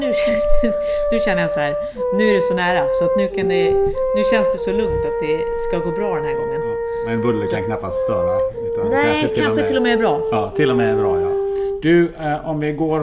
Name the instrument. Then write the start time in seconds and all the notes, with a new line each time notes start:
horn
0.00 D5
1.95 B4
2.64 C5
3.30 G4
3.93 C5
4.57 A#4
7.87 C5
8.54 A#4
9.21 A4
10.51 G4